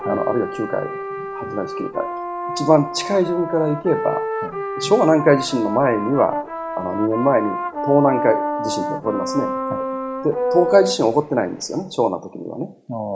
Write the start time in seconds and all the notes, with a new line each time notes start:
0.00 G4
1.93 F4
3.21 E4
3.85 A4
4.51 G4
5.16 F4
5.48 E4
5.82 F4
6.13 E4
6.28 D4
6.45 E4
7.11 F4
7.73 D4
9.02 C4
10.33 B3